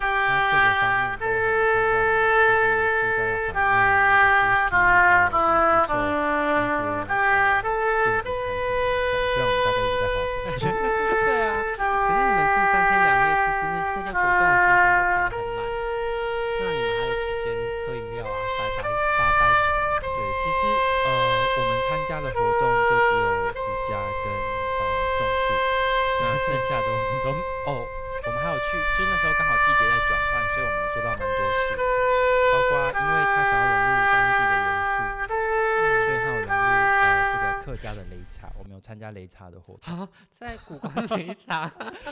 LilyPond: \new Staff \with { instrumentName = "oboe" } { \time 4/4 \tempo 4 = 51 g'4 a'2 g'4 | f'8 e'8 d'4 g'8 a'8 b'4~ | b'4 a'4 g'2 | f'4 ais'2~ ais'8 c''8 |
d''4 c''2 ais'4 | c''1 | d''2~ d''8 c''8 b'4 | g'2 a'4 g'4 | }